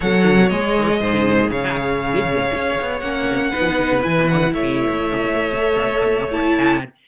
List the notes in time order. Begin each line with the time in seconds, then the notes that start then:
0.00 F#3 A4 C#5 F#5
0.48 G#3 G#4 D#5
0.99 G#2 C5
1.50 C#3 C#5 F5
2.54 C#4
2.81 B3
2.99 A#3 C#4 F#5
3.50 B3 D#4 B4
4.01 E3 E4 G#5
4.28 F#5
4.53 A3 C#5 E5
5.57 A4
6.31 E4 A5